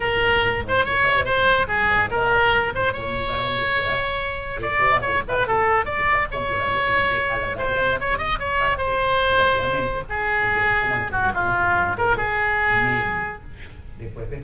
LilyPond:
\new Staff \with { instrumentName = "oboe" } { \time 4/4 \tempo 4 = 143 ais'4. c''8 cis''4 c''4 | gis'4 ais'4. c''8 cis''4~ | cis''2. d''4 | cis''8 b'8 a'4 d''4 cis''4~ |
cis''2 c''4 cis''8 dis''8 | cis''4 c''2. | gis'2~ gis'8 fis'8 f'4~ | f'8 ais'8 gis'2. | }